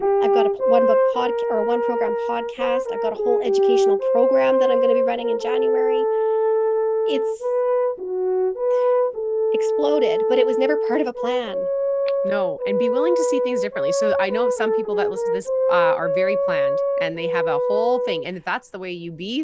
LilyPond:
\new Staff \with { instrumentName = "horn" } { \time 4/4 \tempo 4 = 105 g'4 c''4 ais'2~ | ais'8 c''8 ais'8 gis'8 g'4 c''4~ | c''4 ais'8 a'2~ a'8~ | a'4 b'4 fis'4 b'4 |
a'2.~ a'8 b'8 | cis''2 b'2 | cis''4 b'8 a'8 gis'8 ais'8 c''4 | cis''2 b'2 | }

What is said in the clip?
I've got a one book podcast or a one program podcast. I've got a whole educational program that I'm going to be running in January. It's exploded, but it was never part of a plan. No, and be willing to see things differently. So I know some people that listen to this uh, are very planned and they have a whole thing. And if that's the way you be,